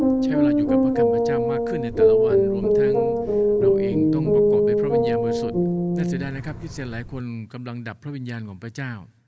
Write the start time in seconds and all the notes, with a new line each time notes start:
0.00 C4
0.33 D4
0.68 C4
0.94 A#3
1.97 A3
2.29 G3
2.62 G#3
2.93 A#3
3.27 G#3
3.60 G3
3.91 D#3
4.25 G#3
4.89 A#3
5.53 F3